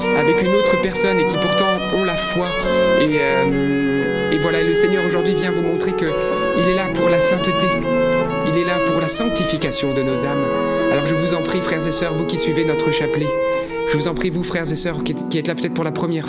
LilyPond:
\new Staff \with { instrumentName = "violin" } { \time 4/4 \tempo 4 = 136 ais'4 c''4 ais'4 d''4 | dis''4. cis''8 c''4 ais'4 | gis'1~ | gis'4.~ gis'16 cis''2 c''16~ |
c''8. cis''4 c''4 cis''4~ cis''16~ | cis''8. dis''4 cis''2~ cis''16~ | cis''1 | ais'2 c''4 ais'4 | }